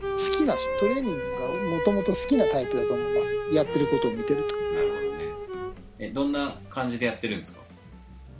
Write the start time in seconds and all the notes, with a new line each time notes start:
0.00 G4
0.48 C5
1.03 B4
2.31 A4
2.62 G#4
3.65 A#4
4.16 G#4
5.46 F#4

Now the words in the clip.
きなトレーニングがもともと好きなタイプだと思います。やってることを見てると。えなるほどね。えどんな感じでやってるんですか？